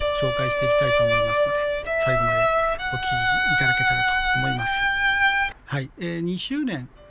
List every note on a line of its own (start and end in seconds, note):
0.00 1.83 D5
1.86 2.78 E5
2.78 4.58 F#5
4.58 5.50 G5